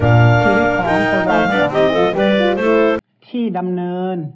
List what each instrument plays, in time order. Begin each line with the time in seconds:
0.00 double bass A#2, horn D4, clarinet A#4 F5
0.41 double bass A#3
0.85 horn D#4, double bass D#4, clarinet G5
1.26 double bass A3, clarinet C5 F5
1.49 double bass B3, horn D4, clarinet D5
1.69 double bass C4, horn D#4, clarinet G4 D#5
1.91 horn F4, clarinet A4
2.13 double bass G3, horn G4, clarinet B4 D5
2.39 horn F4
2.55 double bass A3, horn E4, clarinet A4 C5